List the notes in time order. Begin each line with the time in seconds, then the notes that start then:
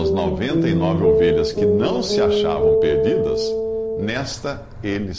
0.00 G3
0.22 F#3
0.49 E3
1.00 A3
1.55 G#3
1.83 F#3
2.08 G#3
2.58 A3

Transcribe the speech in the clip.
as 99 ovelhas que não se achavam perdidas, nesta eles